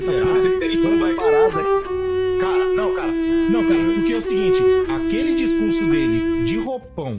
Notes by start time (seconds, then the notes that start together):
0.00 F#4
0.60 E4
1.20 A4
1.52 G4
1.85 F#4
3.01 E4
4.24 F#4
4.85 E4